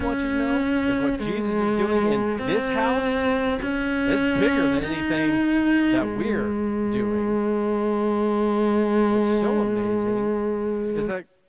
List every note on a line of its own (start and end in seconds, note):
0.00 1.19 C#4
1.19 2.38 G#3
2.38 3.58 C4
3.62 4.82 C#4
4.82 6.01 D#4
6.01 11.11 G#3